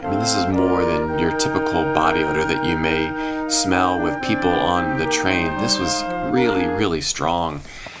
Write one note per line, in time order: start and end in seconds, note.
0.00 0.54 A3
0.00 0.53 C4
0.00 0.54 C5
0.00 0.52 F5
0.52 1.07 A#3
0.52 1.06 F4
0.52 4.22 A#4
0.52 1.04 D5
1.07 3.15 D#3
1.07 4.23 D#4
1.07 3.43 G5
3.15 3.94 D#4
3.45 3.69 F5
3.69 5.78 G5
3.95 4.19 D4
4.19 4.45 C4
4.19 4.73 D4
4.19 4.74 D5
4.48 4.74 B3
4.73 5.00 C4
4.73 6.31 D#4
4.73 5.27 G4
5.02 5.27 A#3
5.27 5.54 G#3
5.27 6.32 C5
5.54 5.81 G3
5.78 6.06 G#3
5.78 6.84 F5
6.06 6.32 F3
6.33 6.86 A#3
6.33 6.85 D4
6.33 6.56 A#4
6.56 6.83 G#4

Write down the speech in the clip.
I mean, this is more than your typical body odor that you may smell with people on the train. This was really, really strong.